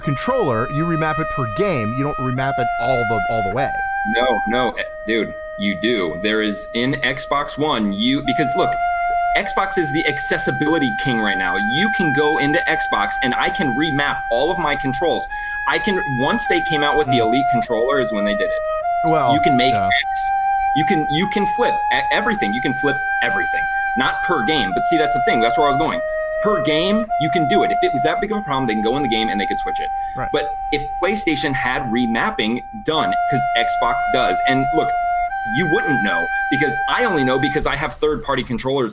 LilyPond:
\new Staff \with { instrumentName = "flute" } { \time 4/4 \tempo 4 = 51 dis''2 f''4 g''4 | dis''2. f''4 | g''1~ | g''4 gis''4 g''8 f''8 dis''4 |
f''4 g''4 gis''4 g''4~ | g''4 f''4 dis''4 f''4 | g''1 | f''2 g''2 | }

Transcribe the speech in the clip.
controller, you remap it per game. You don't remap it all the all the way. No, no, eh, dude, you do. There is in Xbox One, you because look, Xbox is the accessibility king right now. You can go into Xbox and I can remap all of my controls. I can once they came out with the Elite controller is when they did it. Well, you can make yeah. X. You can you can flip everything. You can flip everything, not per game. But see, that's the thing. That's where I was going. Per game, you can do it. If it was that big of a problem, they can go in the game and they could switch it. Right. But if PlayStation had remapping done, because Xbox does, and look, you wouldn't know because I only know because I have third party controllers